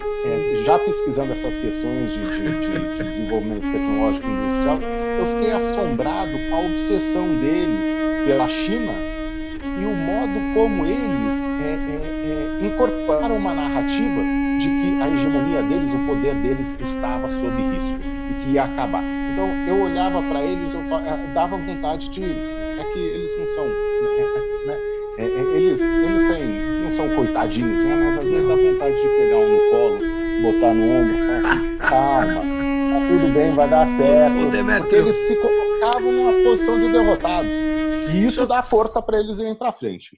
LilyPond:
\new Staff \with { instrumentName = "viola" } { \time 4/4 \tempo 4 = 50 gis'4 dis'2 cis'8 c'8 | ais4 dis'2. | cis'2 dis'4 cis'4~ | cis'2 c'4 cis'4~ |
cis'2~ cis'8 dis'8 gis'4~ | gis'4 fis'8 e'8 dis'4 e'8 fis'8 | gis'4 e'4. dis'8 cis'4 | b4 gis'4 fis'8 e'8 dis'4 | }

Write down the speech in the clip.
é, já pesquisando essas questões de, de, de, de, desenvolvimento tecnológico industrial, eu fiquei assombrado com a obsessão deles pela China e o modo como eles é, é, é incorporaram uma narrativa de que a hegemonia deles, o poder deles estava sob risco e que ia acabar. Então eu olhava para eles, eu eh, dava vontade de é que eles não são, né? É, é, eles eles têm não são coitadinhos, né? Mas às vezes não. dá vontade de pegar um no colo, botar no ombro, falar assim, calma, tá tudo bem, vai dar certo, ô, ô porque eles se colocavam numa posição de derrotados. E isso dá força para eles irem para frente.